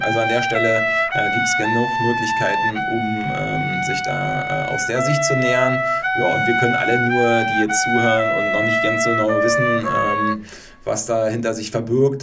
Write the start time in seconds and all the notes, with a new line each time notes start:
0.00 G5
0.54 E5
1.11 F#5
1.63 A5
2.75 F#5
4.94 E5
6.02 F#5
7.10 G5
7.68 F#5
8.18 E5
9.28 D5
9.83 C#5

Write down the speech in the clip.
Also an der Stelle äh, gibt es genug Möglichkeiten, um ähm, sich da äh, aus der Sicht zu nähern. Ja, und wir können alle nur, die jetzt zuhören und noch nicht ganz so genau wissen, ähm, was da hinter sich verbirgt.